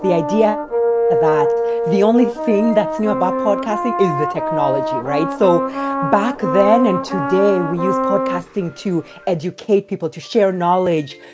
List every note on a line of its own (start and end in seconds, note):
0.00 0.67 D4
0.68 2.35 A#3
2.35 3.02 D#4
3.02 3.68 C4
3.68 4.35 F4
4.36 5.03 D#4
5.07 5.38 C#4
5.38 5.71 C4
5.71 6.38 C#4
6.39 7.06 C4
7.08 7.76 C#4
7.76 8.43 C4